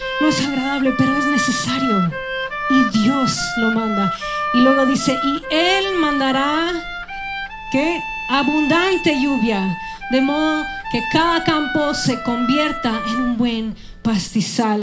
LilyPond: \new Staff \with { instrumentName = "oboe" } { \time 4/4 \tempo 4 = 144 c''4 f''4 d''2 | e''4 c''4 d''4 e''4 | f''4 e''4 d''2 | e''4 c''4 d''4 e''4 |
f''4 g''4 a''2~ | a''1 | g''2 a''4 fis''4~ | fis''4 e''2 d''4 | }